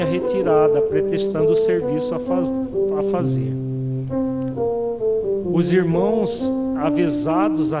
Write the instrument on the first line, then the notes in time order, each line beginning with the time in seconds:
tuba
0.00 C4
0.21 B3
0.45 A3
0.90 G3
1.37 A3
1.80 B3
2.26 C4
2.72 G3
3.18 C3
4.09 C4
4.56 A#3
4.99 A3
5.22 G3
5.44 F3
5.92 A#3
6.39 C4
6.81 D4
7.25 D#4